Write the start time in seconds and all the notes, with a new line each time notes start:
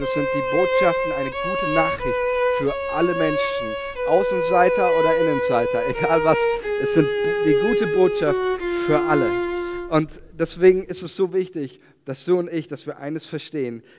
0.00 C5
1.32 C#5
1.98 B4
2.67 C#5
3.95 B4
5.93 A#4
6.62 G#4
8.26 F#4
8.59 F4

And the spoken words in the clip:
Es sind die Botschaften, eine gute Nachricht für alle Menschen, Außenseiter oder Innenseiter, egal was. Es sind die gute Botschaft für alle. Und deswegen ist es so wichtig, dass du und ich, dass wir eines verstehen.